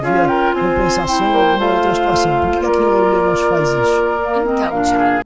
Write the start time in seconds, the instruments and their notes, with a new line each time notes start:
0.00 bassoon C#4, clarinet F4, oboe G#4, flute F5
0.27 oboe A#4, flute G5
0.53 bassoon C4, oboe C5, flute G#5
1.06 clarinet E4, flute G5
1.32 bassoon A#3
1.57 bassoon A3, clarinet F4, flute F5
2.62 bassoon A#3, oboe A#4, flute D5
4.22 clarinet A#3
4.43 clarinet C4, flute D#5
4.70 bassoon A#2, clarinet D4, flute F5
4.98 oboe G#4